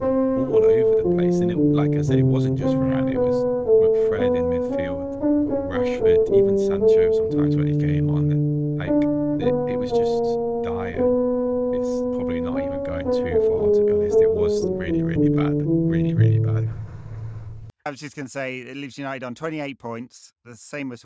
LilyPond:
\new Staff \with { instrumentName = "tuba" } { \time 4/4 \tempo 4 = 115 c'4 a4 f4 d4 | c4 c'4 b4 a4 | b4 cis'4 d'8 cis'8 b8 a8 | g4 a4 d2~ |
d4 d'4 b4 ais4~ | ais4 b2. | cis'4 b8 a8 gis4 a8 gis8 | fis8 e8 d4 e4 a,4 | }